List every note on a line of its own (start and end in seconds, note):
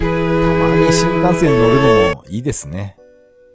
0.00 1.41 E3
0.00 2.12 E4
0.00 1.42 G#4
0.00 1.45 B4
1.41 2.12 A3
1.41 2.13 A4
1.41 2.13 C#5